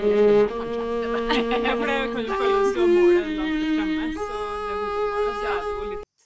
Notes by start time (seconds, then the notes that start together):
0.00 G#3
0.49 A#3
2.27 G4
2.75 F4
3.22 D#4
4.16 G#4